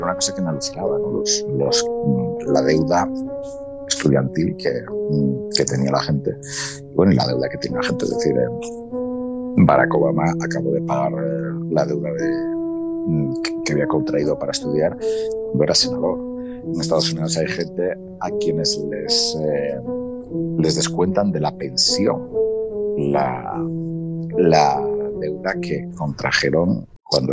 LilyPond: \new Staff \with { instrumentName = "tuba" } { \time 4/4 \tempo 4 = 74 cis'4 gis4 ais4 c'4 | cis'4 fis4 gis4 cis4~ | cis4 cis'8 b8 ais4 b4 | e2. e'4~ |
e'4 dis'8 cis'8 b8 a4 b8~ | b8 e4 fis4 gis4 ais8~ | ais8 b8 e4 fis4 b8 a8 | gis8 fis8 e4 a8 gis8 fis8 f8 | }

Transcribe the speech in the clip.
era una cosa que me alucinaba, ¿no? Los, los, la deuda estudiantil que, que tenía la gente. Y bueno, y la deuda que tiene la gente. Es decir, eh, Barack Obama acabó de pagar eh, la deuda de, mm, que había contraído para estudiar cuando era senador. En Estados Unidos hay gente a quienes les, eh, les descuentan de la pensión la, la deuda que contrajeron cuando